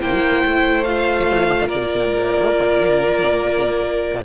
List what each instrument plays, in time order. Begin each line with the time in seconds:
0.00 cello A#3, viola E4, violin C5 G5
0.44 cello A3
0.84 viola F4, violin F5
1.66 cello A#3, violin A#4 D5